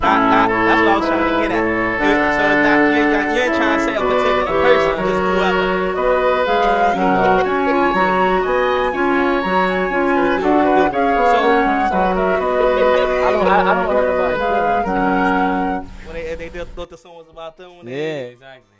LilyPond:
<<
  \new Staff \with { instrumentName = "flute" } { \time 4/4 \tempo 4 = 121 a'4 cis''4 e''4 cis''4 | fis''2. e''4 | d''4 e''4 cis''2 | dis''4 f''4 fis''4 gis''4 |
ais''4 gis''2 ais''8 gis''8~ | gis''4 fis''4 f''4 fis''4~ | fis''8 e''8 dis''2 cis''4 | dis''4 f''4 fis''2 | }
  \new Staff \with { instrumentName = "oboe" } { \time 4/4 e'4 a'4 b'4 a'4~ | a'1 | b'4 cis''4 ais'2 | b'2 ais'4 cis''4~ |
cis''4 dis''4 cis''2~ | cis''8 b'8 a'8 b'8 cis''2 | b'8 ais'8 b'2 ais'4 | b'2 ais'2 | }
  \new Staff \with { instrumentName = "clarinet" } { \time 4/4 cis'4 e'2. | d'2. e'4 | fis'4 g'4 fis'2~ | fis'4 gis'4 cis'8 fis'4 f'8 |
fis'2 f'4 fis'4 | f'4 fis'4 gis'4 cis'4 | fis'1~ | fis'4 gis'4 cis'2 | }
  \new Staff \with { instrumentName = "bassoon" } { \time 4/4 a,2 gis,4 a,4 | d2. cis4 | b,4 e4 fis2 | b4 gis4 fis4 cis'4 |
fis4 b4 cis'4 fis4 | cis'4 d'4 cis'8 b8 ais8 gis8 | fis4 b2 fis4 | b4 gis4 fis2 | }
>>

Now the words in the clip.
Not, not. That's what I was trying to get at. It- it- so it's not you. Ain't, trying- you ain't trying to say a particular person, I just mean, whoever. I mean, you know, we. I mean, you know, we do what we do. That's some real. That's some real. we slick do, we shit. do. so I'm just trying to keep it. You know what I mean? I don't. I, I don't want to hurt nobody's feelings. You know what I'm saying? when they they did- thought the song was about them, when Yeah, they, exactly.